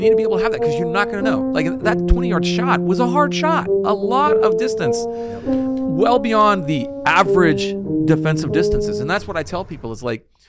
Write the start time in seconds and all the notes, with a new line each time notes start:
0.00 A3
0.57 A#3
1.20 C4
1.82 F3
3.65 G3
4.25 A3
4.81 A#3
5.45 C4
6.05 C#4
7.24 G3
7.85 D#3
8.48 G#3